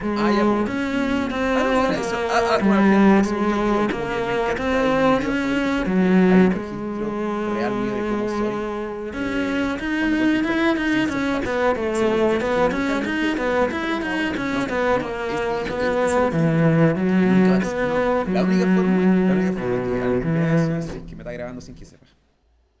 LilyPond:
\new Staff \with { instrumentName = "cello" } { \time 4/4 \tempo 4 = 92 gis4 cis'4 c'4 ais4 | g4 gis4 ais4 c'4 | cis'4 fis4 gis2~ | gis2 cis'4 dis'4 |
e'8 dis'8 cis'8 b8 a4 b8 cis'8 | dis'8 b8 e'8 dis'8 cis'8 b8 ais4 | b4 e4 fis4 b4 | fis2 b,4 e4 | }